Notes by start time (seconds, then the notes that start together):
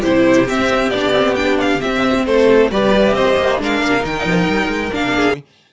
0.00 C3 E4 G4 C5
0.47 C4 E5
0.90 B3 D4 D5
1.13 C4
1.35 D4 G5
1.60 F5
1.81 C4 E5
2.26 A3 A4 C5
2.70 G3 G4 B4 D5
3.11 C4 C5 D#5
3.37 A#3
3.58 G#3 D4 A#4 F5
3.81 A#3
4.00 D#3 D#4 G5
4.25 F3
4.48 G3
4.67 G#3
4.91 A#3 D4 F5
5.15 G#4